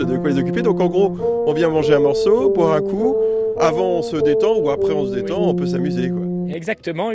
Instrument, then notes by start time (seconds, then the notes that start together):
tuba
0.00 F3
1.19 A#3
1.79 A3
2.38 G3
2.99 A3
3.56 A#3
4.17 A3
4.76 G3
5.34 F3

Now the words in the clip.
de quoi les occuper. Donc en gros, on vient manger un morceau, boire un coup, avant on se détend ou après on se détend, on peut s'amuser quoi. Exactement,